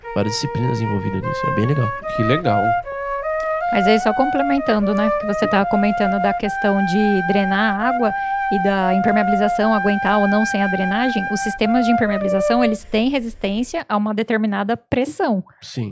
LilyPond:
\new Staff \with { instrumentName = "flute" } { \time 4/4 \tempo 4 = 150 ais'2. c''4 | cis''4 dis''4 f''4 cis''4 | dis''4 f''4 fis''4 f''8 dis''8 | d''4 dis''4 f''2 |
g''2.~ g''8 f''8 | g''2 f''2 | g''1~ | g''4 f''4 dis''8 d''4. | }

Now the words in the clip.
Várias disciplinas envolvidas nisso. É bem legal. Que legal. Mas aí, só complementando, né? Que você estava comentando da questão de drenar a água e da impermeabilização, aguentar ou não sem a drenagem, os sistemas de impermeabilização, eles têm resistência a uma determinada pressão, Sim.